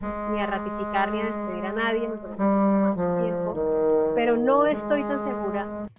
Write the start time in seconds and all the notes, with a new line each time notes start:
0.01 G#3
2.37 G3
2.95 F3
3.52 D#3
4.70 G#3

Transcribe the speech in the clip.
ni a ratificar ni a despedir a nadie, me parece que hay que tomar su tiempo, pero no estoy tan segura